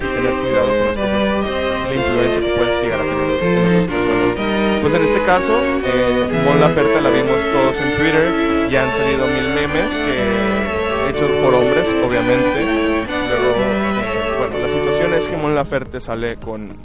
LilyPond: <<
  \new Staff \with { instrumentName = "violin" } { \time 4/4 \tempo 4 = 124 c''2 d''4 dis''4 | f''8 dis''8 d''4 c''2 | ais'4 dis''4 b'4 cis''4 | dis''4 e''4 cis''8 d''8 e''4 |
fis''4 e''4 a''4 fis''4 | g''8 fis''8 e''2 d''4~ | d''4 g''2 fis''4 | e''2 d''2 | }
  \new Staff \with { instrumentName = "violin" } { \time 4/4 g'4 c''4 b'4 c''4~ | c''4 ais'2 a'4 | f'4 ais'4 gis'4 fis'4~ | fis'4 gis'4 e'4 a'4~ |
a'2 cis''4 d''4~ | d''2 cis''4 a'4~ | a'4 b'4 cis''4 d''4~ | d''8 cis''16 b'16 cis''4 a'2 | }
  \new Staff \with { instrumentName = "viola" } { \time 4/4 dis'2 g'2 | f'2 g'4 f'8 dis'8 | d'4 dis'2 cis'4 | b2 a4. e'8 |
d'4 e'4 a'2 | d'4 b'4 a'8 g'8 fis'4~ | fis'8 e'8 d'4 e'4 d'8 fis'8 | b'4 a'8 g'8 fis'2 | }
  \new Staff \with { instrumentName = "cello" } { \time 4/4 c'4 gis4 g4 c'4 | a4 ais4 dis4 f4 | ais,4 g4 gis4 ais4 | b4 e4 a8 b8 cis'4 |
d'4 cis'4 a4 d'8 cis'8 | b8 a8 g4 a4 d4 | d'8 c'8 b4 a4 b8 a8 | g4 a4 d2 | }
>>